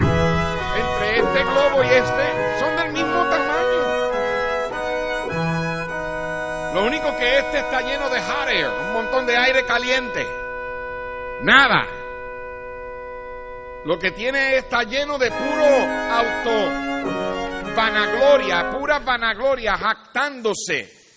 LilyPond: <<
  \new Staff \with { instrumentName = "violin" } { \time 4/4 \tempo 4 = 102 e''4 dis''4 cis''4 b'4~ | b'4 cis''4 dis''4 e''4 | fis''4 gis''4 fis''2~ | fis''1~ |
fis''8 dis''2.~ dis''8~ | dis''1~ | dis''2 gis''4 fis''4 | f''4 dis''8 f''16 fis''16 dis''2 | }
  \new Staff \with { instrumentName = "oboe" } { \time 4/4 b'2 ais'4 fis'4 | gis'4 fis'2 gis'4 | b'1~ | b'1~ |
b'1~ | b'1~ | b'2 gis'2~ | gis'4 ais'4 gis'4. fis'8 | }
  \new Staff \with { instrumentName = "trombone" } { \time 4/4 gis'4 fis'4. e'8 dis'4~ | dis'4 cis'4 b2 | dis'4 e'4 dis'2~ | dis'1~ |
dis'16 fis'2.~ fis'8.~ | fis'1~ | fis'2 dis'2 | cis'2. c'4 | }
  \new Staff \with { instrumentName = "double bass" } { \time 4/4 e4 b4 fis4 b,4 | gis4 ais4 b4 gis4 | b4 e4 b2~ | b1~ |
b1~ | b1~ | b2 c'2 | cis'4 fis4 gis2 | }
>>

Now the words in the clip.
entre este globo y este son del mismo tamaño. Lo único que este está lleno de hot air, un montón de aire caliente. Nada. Lo que tiene está lleno de puro auto vanagloria, pura vanagloria, jactándose.